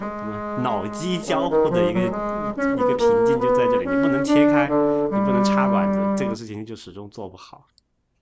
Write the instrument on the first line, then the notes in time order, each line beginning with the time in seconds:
bassoon
0.00 G#3
1.26 C#3
1.50 D#3
1.69 F3
1.94 F#3
2.10 G#3
2.56 C#4
2.76 B3
2.98 A#3
3.38 B3
3.84 C#4
4.26 D4
4.67 D3
5.10 G3